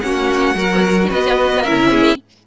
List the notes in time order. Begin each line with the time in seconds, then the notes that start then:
0.00 A#3 C#4 F#4 F#5
0.54 F#3 F#4 A#4
1.09 B3 B4 D#5
1.62 C#4 E4 A#4 E5
1.90 G#4